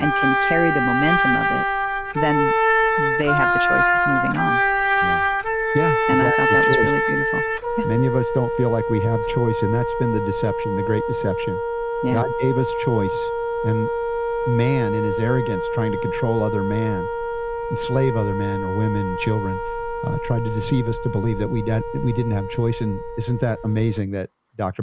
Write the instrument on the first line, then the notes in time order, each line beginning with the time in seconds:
oboe
0.00 G4
2.14 A4
3.25 F4
4.36 G4
5.43 A4
7.62 A#4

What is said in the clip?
and can carry the momentum of it, then they have the choice of moving on. Yeah. Yeah. And exactly. I thought that choice. was really beautiful. Yeah. Many of us don't feel like we have choice, and that's been the deception, the great deception. Yeah. God gave us choice, and man, in his arrogance, trying to control other man, enslave other men or women and children, uh, tried to deceive us to believe that we we didn't have choice. And isn't that amazing that Dr.